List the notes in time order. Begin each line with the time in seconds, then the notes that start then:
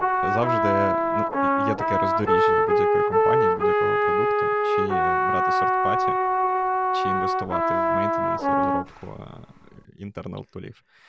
0.00 F#4
0.42 E4
1.32 C#4
1.79 E4
2.26 A4
2.67 G#4
3.11 A4
3.60 G#4
4.89 F#4
7.51 E4
8.40 C#4